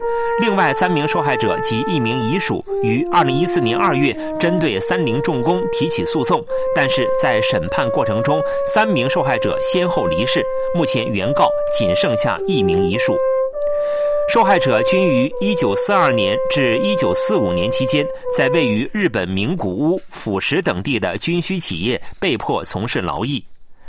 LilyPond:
\new Staff \with { instrumentName = "horn" } { \time 4/4 \tempo 4 = 102 ais'4 a'2.~ | a'8 g'8 f'2 dis'4 | ais'2. c''4~ | c''4 cis''2 c''4~ |
c''2. d''4~ | d''4 g'4 c''4 d''4~ | d''8 c''4. b'4 c''4~ | c''2. b'4 | }